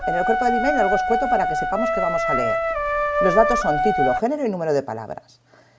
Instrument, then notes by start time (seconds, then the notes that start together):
flute
0.00 F#5
1.73 E5
2.74 D5
3.61 F#5